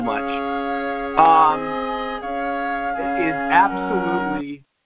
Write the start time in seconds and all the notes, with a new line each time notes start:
0.00 C#4 G#4 C#5 F5
1.11 F#5
1.46 C4 D#5 G#5
2.21 C#4 C#5 F5
2.93 C#3 C#4 G#4
3.65 F#3 A#4 F#5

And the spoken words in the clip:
much. Um, it is absolutely